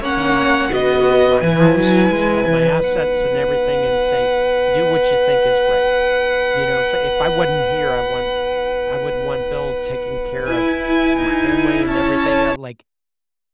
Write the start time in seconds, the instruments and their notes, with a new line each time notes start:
0.00 cello A#3, viola C#4, violin C#5 F#5
0.70 cello B3, viola F#4, violin B4 D#5
1.40 cello E3, viola E4, violin G#5
1.75 cello F#3
2.09 cello G#3
2.46 cello E3
2.80 cello B3, viola D#4, violin F#5
10.45 viola E4, cello E4, violin G#5
11.16 cello D#4
11.85 cello C#4, violin C#5 A5